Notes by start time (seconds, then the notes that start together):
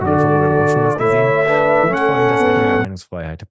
0.00 D3 F#4 A4 D5
0.97 A3 E4 C#5 E5
1.46 D4 B4
1.87 C#4 A4 F#5
2.38 B3